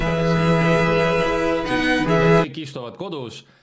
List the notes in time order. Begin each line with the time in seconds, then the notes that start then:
0.00 E3 G#4 B4 E5
1.24 E4
1.64 B3 D#4 F#5
2.05 E3 G#4 E5